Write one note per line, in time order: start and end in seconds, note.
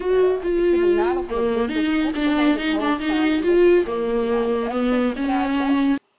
0.00 0.41 F#4
0.42 1.28 F4
1.30 1.68 A#3
1.68 2.11 D#4
2.15 2.57 D4
2.57 2.79 D#4
2.79 2.99 D4
2.99 3.42 D#4
3.42 3.85 F4
3.86 4.70 A#3
4.70 5.13 B3
5.16 5.98 C#4